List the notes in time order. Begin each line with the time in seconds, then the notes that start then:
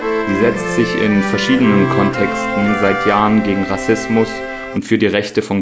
0.00 A3 E4 A4 C5
0.27 G3 C5
0.55 F3 A4 D5
1.07 G3 G4 B4
1.33 F4
1.60 C3 E4 G4 C5
2.12 A3 C4 C5 F5
2.66 B3 G4 D5
3.17 C4 C5 E5